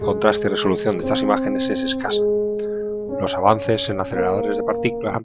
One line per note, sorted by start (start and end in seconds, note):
0.00 1.01 G#3
1.02 2.05 C4
2.05 3.08 G#3
3.08 4.11 C#4
4.13 5.17 A#3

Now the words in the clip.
contraste y resolución de estas imágenes es escasa. Los avances en aceleradores de partículas han